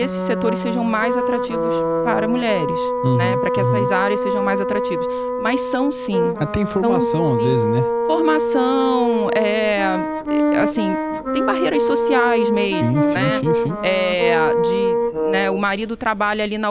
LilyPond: \new Staff \with { instrumentName = "bassoon" } { \time 4/4 \tempo 4 = 123 fis2 b4 e4~ | e4 b2.~ | b1~ | b8 ais8 gis4 ais2~ |
ais1 | dis'4 d'4 dis'4 c'4 | ais2 dis'8 d'8 c'8 ais8 | gis4 ais2 dis4 | }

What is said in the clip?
esses setores sejam mais atrativos para mulheres, Uhum, né? Para que essas áreas sejam mais atrativas. Mas são sim Ah, tem informação, às sim. vezes, né? formação, é, assim, tem barreiras sociais mesmo, Sim, né? sim, sim, sim. é, de, né, o marido trabalha ali na